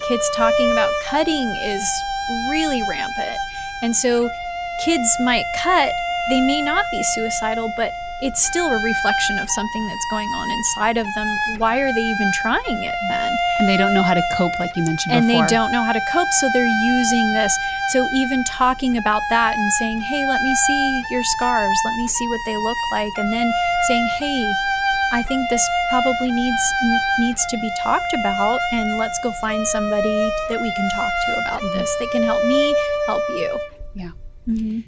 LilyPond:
\new Staff \with { instrumentName = "violin" } { \time 4/4 \tempo 4 = 57 d''4 g''2. | f''1 | g''4 ais''4. gis''8 g''4 | f''2 g''2~ |
g''2 gis''4 g''4 | a''4 ais''4 f''4 g''4 | f''4 g''4 f''2 | dis''4 f''4 d''2 | }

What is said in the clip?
kids talking about cutting is really rampant. And so kids might cut, they may not be suicidal, but it's still a reflection of something that's going on inside of them. Why are they even trying it then? And they don't know how to cope, like you mentioned and before. they don't know how to cope, so they're using this. So even talking about that and saying, hey, let me see your scars, let me see what they look like, and then saying, hey, I think this probably needs needs to be talked about and let's go find somebody that we can talk to about mm-hmm. this. that can help me, help you. Yeah. Mm-hmm.